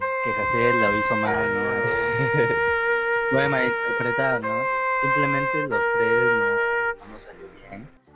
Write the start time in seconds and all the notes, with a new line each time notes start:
0.00 C5
1.27 A#4
4.43 C5
5.70 A#4